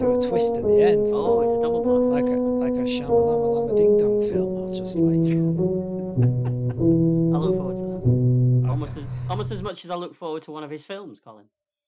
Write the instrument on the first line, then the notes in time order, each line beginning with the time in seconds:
tuba
0.00 B3
0.30 A#3
0.62 G#3
1.24 A#3
1.84 B3
3.08 A#3
3.69 G#3
4.32 F#3
4.94 E3
5.57 F#3
6.16 B2
6.79 E3
7.42 F#3
8.04 B2